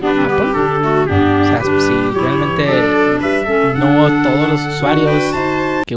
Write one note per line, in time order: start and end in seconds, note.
0.00 0.54 G3
0.00 0.13 B3
0.00 0.28 D4
0.00 0.53 B4
0.14 0.26 C4
0.26 0.39 B3
0.26 0.82 G4
0.41 0.53 C4
0.53 1.08 D3
0.53 0.80 D4
0.53 1.06 A4
0.80 1.07 A3
0.80 1.08 F#4
1.06 1.62 G2
1.06 1.60 B3
1.06 1.59 D4
1.06 1.58 G4
1.58 2.13 G3
1.58 2.13 D4
1.58 2.65 G4
1.58 2.11 B4
2.13 2.40 F#3
2.13 2.66 E4
2.13 2.65 C#5
2.40 2.66 E3
2.65 3.19 F#3
2.65 3.45 D4
2.65 3.19 A4
2.65 3.18 D5
3.20 3.46 G3
3.20 3.43 B4
3.20 3.74 E5
3.43 3.72 A3
3.43 3.71 C#4
3.43 5.02 A4
3.74 4.81 D3
3.74 4.79 D4
3.74 5.07 F#5
4.79 5.34 D4
4.79 5.84 F#4
5.06 5.33 B4
5.06 5.32 G5
5.32 5.84 D#4
5.32 5.84 C5
5.32 5.84 A5